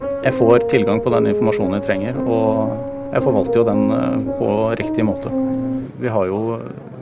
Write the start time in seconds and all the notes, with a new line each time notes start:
0.00 C#4
0.28 C4
0.54 A#3
1.08 G#3
1.60 C#4
2.15 C4
2.63 C#4
3.18 C4
3.45 A#3
3.70 C4
4.25 C#4
4.80 D#4
5.04 C#4
5.29 C4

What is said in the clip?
Jeg får tilgang på den informasjonen jeg trenger, og jeg forvalter jo den eh, på riktig måte. Vi har jo